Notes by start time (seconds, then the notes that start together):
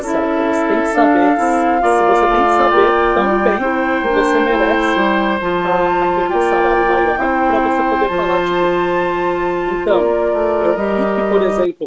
0.00 C#4 E4 A4 E5
0.92 D4 F5
1.37 C4 E4
1.80 A#3 F4 D5
2.28 A3
2.69 A#3 G5
3.16 G3
3.58 C4 E4 C5
4.02 A#3
4.08 D4
4.48 A3 E4
4.96 G3
5.40 F3 F4 A5
6.29 A#3 D5 G5
7.16 C4 E4 C5
8.07 F3 F4 A5
9.87 A#3 A#4 D5
10.32 A3
10.75 G3 G4 D#5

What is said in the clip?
certa. Você tem que saber, você tem que saber tão bem que você merece aquele salário maior para você poder falar tipo, então eu vi que, por exemplo,